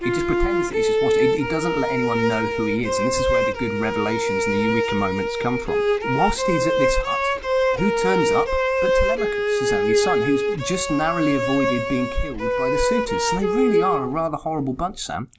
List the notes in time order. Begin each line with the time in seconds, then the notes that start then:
0.00 F4
0.73 A4
1.38 A#4
2.84 C5
3.54 A#4
5.66 G#4
6.00 A#4
6.36 C5
7.03 C#5
7.42 C5
7.77 A#4
8.46 C5
9.16 G#4
10.58 C#5
12.39 B4
13.07 A#4
13.41 G#4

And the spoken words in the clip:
He just pretends that he's just watching. He, he doesn't let anyone know who he is. And this is where the good revelations and the eureka moments come from. Whilst he's at this hut, who turns up? but Telemachus, his only son, who's just narrowly avoided being killed by the suitors. So they really are a rather horrible bunch, Sam.